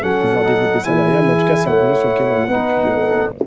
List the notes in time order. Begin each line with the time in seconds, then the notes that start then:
0.00 F#3 C#4 A4 F#5
0.43 D#4
0.83 E3 E4 G#4 G#5
1.66 A3 C#5 F#5
2.47 B3 D#4 B4
2.91 A4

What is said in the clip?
pouvoir développer ça derrière. Mais en tout cas, c'est un projet sur lequel on est depuis euh,